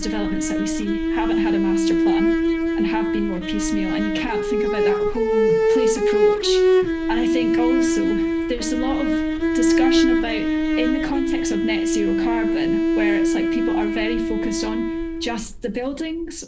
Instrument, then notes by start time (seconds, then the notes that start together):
viola
0.00 D#4
0.85 E4
3.41 D#4
4.28 G#4
5.15 A4
5.96 G#4
6.42 F#4
6.85 E4
8.59 D#4
9.40 E4
10.25 D#4
11.13 E4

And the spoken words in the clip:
developments that we see haven't had a master plan and have been more piecemeal and you can't think about that whole place approach. And i think also there's a lot of discussion about in the context of net zero carbon where it's like people are very focused on just the buildings